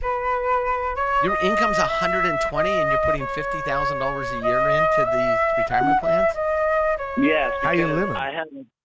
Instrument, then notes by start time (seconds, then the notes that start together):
flute
0.01 B4
0.96 C#5
1.26 D#5
1.88 E5
2.54 D#5
3.19 C#5
4.42 D#5
5.04 E5
5.69 F#5
6.01 E5
6.34 D#5
6.97 C#5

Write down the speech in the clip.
Your income's 120 and you're putting $50,000 a year into these retirement plans? Yes. How you living? I have